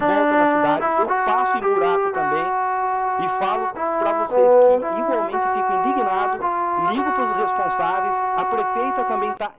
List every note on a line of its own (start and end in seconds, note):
0.00 0.80 D4
0.80 1.06 E4
1.08 1.61 F#4
1.61 2.14 G4
2.14 3.74 F#4
3.75 4.29 E4
4.29 4.81 B3
4.81 5.32 E4
5.32 6.39 F#4
6.41 6.95 F4
6.96 9.37 F#4